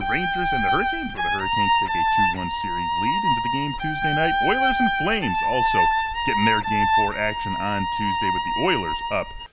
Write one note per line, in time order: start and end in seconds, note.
0.00 1.15 G5
1.17 1.39 G#5
1.39 1.87 A#5
1.87 2.35 A5
2.36 3.78 A#5
3.79 5.20 G5
5.21 6.14 A5
6.14 6.61 A#5
6.63 7.10 A5
7.11 9.46 A#5